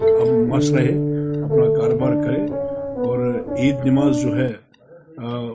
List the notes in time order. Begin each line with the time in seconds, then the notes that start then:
0.00 A3
0.49 D3
1.49 A3
2.00 D4
2.50 C#4
2.95 B3
3.47 C#4
3.96 D4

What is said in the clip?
مس رہے اپنا کاروبار کرے اور عید نماز جو ہے